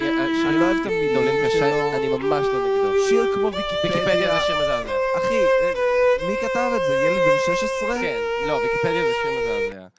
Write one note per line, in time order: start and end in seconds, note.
0.00 0.87 E4
0.87 2.19 A4
2.21 3.52 G4
3.52 4.84 D5
4.86 5.74 C5
5.74 6.18 B4
6.18 7.94 C5
7.94 9.71 A#4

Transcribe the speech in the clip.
שירים לא אוהב את המילים שלו. אני ממש לא נגדו. שיר כמו ויקיפדיה. ויקיפדיה זה שיר מזעזע. אחי, אה, מי כתב את זה? ילד בן 16? כן, לא, ויקיפדיה זה שיר מזעזע.